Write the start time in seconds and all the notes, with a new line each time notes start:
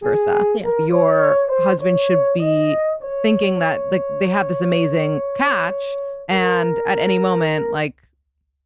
0.01 G#4
0.64 A#4
0.90 C#5
1.48 C5
1.79 C#5
2.39 D#5
3.01 C#5
6.30 A#4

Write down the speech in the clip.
versa. Yeah. Your husband should be thinking that like they have this amazing catch and at any moment like